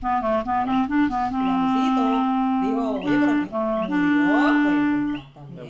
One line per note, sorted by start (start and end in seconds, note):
0.02 0.21 B3
0.21 0.43 A3
0.45 0.65 B3
0.65 0.87 C4
0.88 1.09 D4
1.09 1.30 B3
1.30 3.02 C4
3.02 3.46 D4
3.50 3.88 A3
3.88 5.19 D4